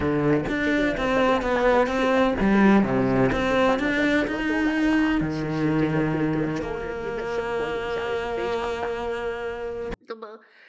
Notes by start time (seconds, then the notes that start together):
0.00 D3
0.49 D4
0.97 C4
1.42 B3
1.87 C4
2.39 G3
2.83 C3
3.32 C4
3.79 D4
4.27 D#4
5.21 D#3
6.61 A#3